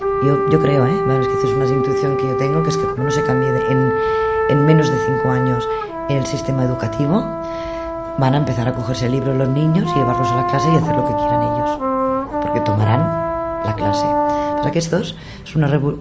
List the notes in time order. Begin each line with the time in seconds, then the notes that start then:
0.00 G4
2.96 A4
5.87 E4
9.82 F4
10.85 D4
11.78 C4
12.30 D4
12.80 E4
13.77 D4